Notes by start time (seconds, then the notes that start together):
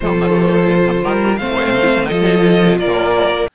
0.00 F3 F4 A4 C5
1.04 G3 A#4
1.36 A3 C4 C5 F5
2.07 F3 F4 A4 D#5
2.78 A#3 A#4 D5